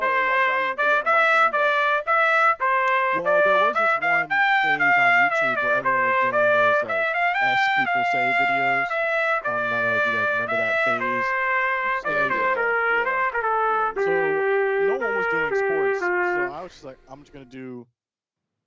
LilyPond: \new Staff \with { instrumentName = "trumpet" } { \time 4/4 \tempo 4 = 116 c''4. d''8 e''4 d''4 | e''4 c''4~ c''16 d''4 e''8 f''16~ | f''16 g''4 f''4 e''8 d''8 c''8.~ | c''16 d''4 e''8 f''8 g''4 f''8.~ |
f''4~ f''16 e''4 d''4.~ d''16~ | d''16 e''4 c''2 d''8 c''16~ | c''16 ais'4 c''8 ais'16 a'4 g'4~ | g'4 ais'4 g'4 f'4 | }